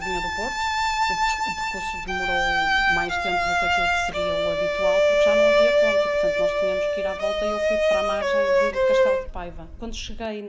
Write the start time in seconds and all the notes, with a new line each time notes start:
0.00 A5
2.07 G5
3.08 F5
4.13 D5
7.19 D#5
8.21 C#5
8.73 C5